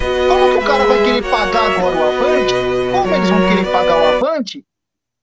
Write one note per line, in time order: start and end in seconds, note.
0.00 0.59 B3
0.00 0.61 F#4
0.00 1.20 B4
0.00 0.59 D#5
0.59 1.18 G#3
0.59 1.20 G#4
0.59 1.20 E5
1.18 1.79 A#3
1.18 4.21 F#4
1.18 1.81 C#5
1.18 1.52 F#5
1.52 1.83 E5
1.81 2.42 B3
1.81 3.03 B4
1.81 3.04 D#5
2.42 3.03 B2
3.04 3.63 F#3
3.04 3.65 A#4
3.04 3.63 C#5
3.63 4.21 B3
3.63 4.21 B4
3.63 4.21 D5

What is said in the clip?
como que o cara vai querer pagar agora o Avante? Como eles vão querer pagar o Avante?